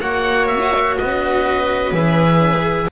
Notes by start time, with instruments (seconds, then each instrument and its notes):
0.00 double bass A#3, cello F#4, viola C#5, oboe F#5
0.46 oboe E5
0.97 double bass B3, viola B4, oboe D#5
1.91 double bass E3, cello G#4, oboe E5